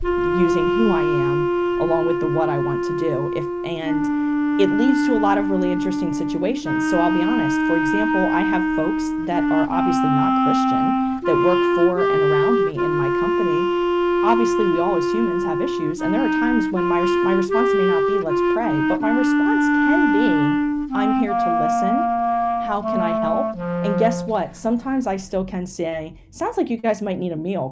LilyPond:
\new Staff \with { instrumentName = "clarinet" } { \time 4/4 \tempo 4 = 79 f'1~ | f'4 d'2.~ | d'8. dis'2.~ dis'16~ | dis'16 d'8 c'2 f'4 g'16~ |
g'8. f'2.~ f'16~ | f'4 dis'4 f'4 g'4 | f'8 dis'8 d'2~ d'8 c'8 | ais2 a4 f4 | }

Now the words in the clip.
using who I am along with the what I want to do. If and it leads to a lot of really interesting situations. So I'll be honest. For example, I have folks that are obviously not Christian that work for and around me in my company. Obviously we all as humans have issues and there are times when my my response may not be let's pray but my response can be i'm here to listen. How can i help? And guess what? Sometimes i still can say sounds like you guys might need a meal.